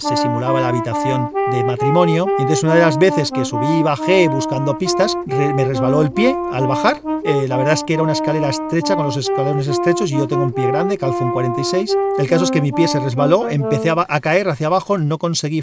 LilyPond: \new Staff \with { instrumentName = "saxophone" } { \time 4/4 \tempo 4 = 137 d'4 e'4 d'4 g'4 | gis'4 g'4 dis'4 d'8 c'8 | d'4 dis'2 f'4 | g'4 c'4 f'4 d'4 |
dis'8 gis'8 d'4 dis'2 | d'4 g'4 f'4 dis'8 f'8 | g'4 f'2 g'4 | c'4 d'4 c'8 ais8 a4 | }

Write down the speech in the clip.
se simulaba la habitación de matrimonio. Y entonces una de las veces que subí y bajé buscando pistas, me resbaló el pie al bajar eh, la verdad es que era una escalera estrecha con los escalones estrechos y yo tengo un pie grande, calzo un 46. El caso es que mi pie se resbaló, empecé a, caer hacia abajo, no conseguí